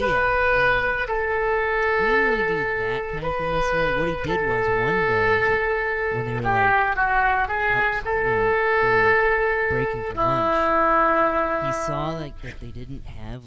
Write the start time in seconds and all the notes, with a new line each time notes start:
0.00 B4
1.08 A4
3.22 B4
4.27 A4
6.43 G4
6.95 F#4
7.48 G#4
8.05 A4
10.14 E4